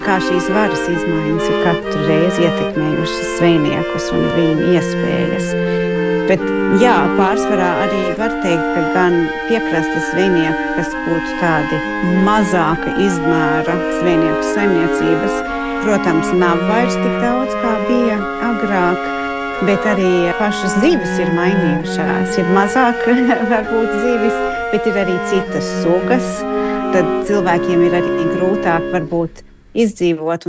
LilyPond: <<
  \new Staff \with { instrumentName = "clarinet" } { \time 4/4 \tempo 4 = 66 c''4. d''8 dis''4 c''4 | d''4 c''2 ais'4 | dis''4 f''4 g''2 | gis''2 g''8 f''8 dis''4 |
f''2 dis''2 | f''2 fis''4 gis''4 | fis''2 f''2 | dis''2 cis''2 | }
  \new Staff \with { instrumentName = "viola" } { \time 4/4 g'4 gis'4 ais'4 c''4~ | c''8 ais'4. a'4 g'4~ | g'8 c''8 ais'2. | c''2 ais'4. gis'8~ |
gis'4 cis''2 c''4 | cis''2. b'4 | ais'2 gis'4 ais'4~ | ais'4 gis'8 fis'8 f'2 | }
  \new Staff \with { instrumentName = "clarinet" } { \time 4/4 dis'4. f'8 g'4 f'4~ | f'2~ f'8 dis'8 d'4 | c'8 gis'8 d'4 dis'2~ | dis'2 cis'4 dis'4~ |
dis'4 cis'4 ais'4 gis'4~ | gis'2 cis'2~ | cis'1~ | cis'4 c'4 gis2 | }
  \new Staff \with { instrumentName = "cello" } { \time 4/4 c'8 ais8 gis4 g4 a4 | ais4 f2 g4 | c'4 ais4 dis'4 d'4 | c'4 gis4 ais4 c'4 |
cis'8 c'8 ais8 gis8 fis4 gis4 | cis'4. b8 ais8 gis8 fis8 f8 | fis8 gis8 ais8 b8 cis'8 c'8 ais8 gis8 | fis4 gis4 cis2 | }
>>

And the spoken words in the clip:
kā šīs varas izmaiņas ir katru reizi ietekmējušas zvejniekus un viņu iespējas. Bet, jā, pārsvarā arī var teikt, ka gan piekrastes zvejnieku, kas būtu tādi mazāka izmēra zvejnieku saimniecības, protams, nav vairs tik daudz, kā bija agrāk. Bet arī pašas zivis ir mainījušās. Ir mazāk, varbūt, zivis, bet ir arī citas sugas. Tad cilvēkiem ir arī grūtāk, varbūt, izdzīvot.